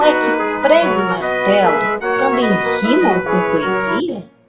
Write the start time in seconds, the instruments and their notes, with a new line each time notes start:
0.00 bassoon B3, saxophone D#4, trumpet F#4 B4
0.20 bassoon A#3
0.38 bassoon G#3, trumpet G#4
0.61 trumpet B4
0.80 bassoon F#3, saxophone F#4, trumpet C#5
0.98 trumpet A#4
1.20 bassoon B3, trumpet B4 D#5
1.60 bassoon A#3, saxophone G#4, trumpet E5
1.83 bassoon G#3
1.99 bassoon A#3, saxophone F#4, trumpet C#5 F#5
2.31 trumpet E5
2.40 bassoon B3, trumpet B4 D#5
2.63 bassoon A#3
2.82 bassoon G#3, saxophone E4, trumpet E5
3.00 bassoon F#3, saxophone F#4, trumpet D#5
3.24 bassoon E3, saxophone G#4, trumpet C#5
3.61 bassoon F#3, saxophone F#4, trumpet A#4
3.83 saxophone E4